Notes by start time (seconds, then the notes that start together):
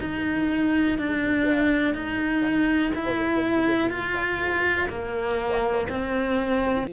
0.00 D#4
0.98 D4
1.94 D#4
2.94 E4
3.89 F4
4.89 A#3
5.89 C4